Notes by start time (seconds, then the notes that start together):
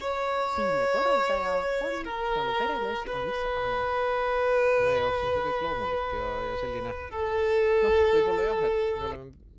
0.00 C#5
2.04 A#4
3.06 B4
7.10 A4